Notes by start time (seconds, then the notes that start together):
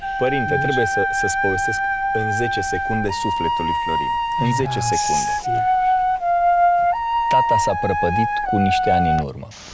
0.00 G5
3.08 A#5
4.64 G#5
5.41 F#5
6.19 F5
6.92 A#5
7.69 G#5
8.45 F#5